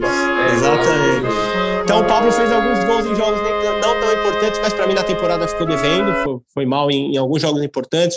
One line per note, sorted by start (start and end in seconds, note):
0.00 0.34 C#4
0.00 1.18 F4
0.00 0.62 G#4
0.00 1.22 C#5
0.34 0.60 C4
0.60 1.21 A#3
0.60 1.22 A#4
1.19 1.52 G#3
1.19 6.24 G#4
1.19 1.84 C5
1.19 1.84 D#5
1.52 1.83 F#3
1.84 2.14 F3
1.84 3.04 C#5
1.84 3.05 F5
2.16 2.46 D#3
2.46 3.05 C#3
3.04 5.66 G#3
3.04 5.64 C5
3.04 5.65 D#5
5.65 6.26 C#4
5.65 5.98 C#5
5.65 6.26 E5
5.98 6.26 B4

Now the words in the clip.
gols. É, Exatamente. Então o Pablo fez alguns gols em jogos nem, não tão importantes, mas para mim na temporada ficou devendo, foi, foi mal em, em, alguns jogos importantes.